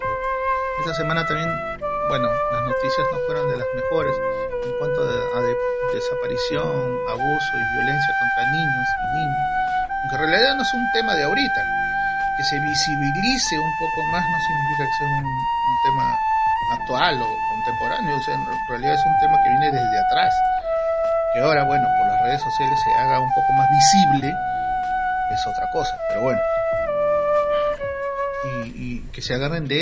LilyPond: \new Staff \with { instrumentName = "flute" } { \time 4/4 \tempo 4 = 67 c''4 e''4 d''4 c''8 b'8 | c''4 b'2. | g''2 fis''4 g''4~ | g''2. a''4~ |
a''4 ais''4 a''8 ais''16 a''4~ a''16~ | a''4 g''4 fis''4 e''4 | fis''4 a''4 g''4 fis''4~ | fis''4 e''4 d''4 cis''4 | }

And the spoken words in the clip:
pues. Esta semana también, bueno, las noticias no fueron de las mejores en cuanto a, desaparición, abuso y violencia contra niños y niñas aunque en realidad no es un tema de ahorita. Que se visibilice un poco más no significa que sea un, tema actual o contemporáneo, o sea, en realidad es un tema que viene desde atrás. Que ahora, bueno, por las redes sociales se haga un poco más visible, es otra cosa, pero bueno. Y, y que se agarren de